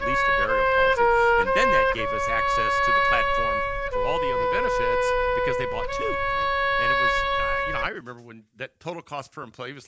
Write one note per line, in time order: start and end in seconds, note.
0.00 0.47 C#5
0.47 0.96 C5
0.96 1.45 A#4
1.45 1.94 C5
1.96 3.92 C#5
3.92 5.87 B4
5.87 7.84 C#5